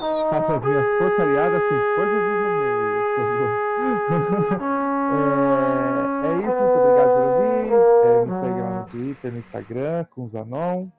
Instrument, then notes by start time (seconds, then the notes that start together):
trombone
0.00 D#4
0.63 G#4
4.59 C#4
6.45 B3
7.67 A#3
8.26 F#3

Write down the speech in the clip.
faço as minhas porcariadas assim, pôr Jesus no meio. Tô zoando. é, é isso, muito obrigado por ouvir. É, me segue lá no Twitter, no Instagram, com o Zanon.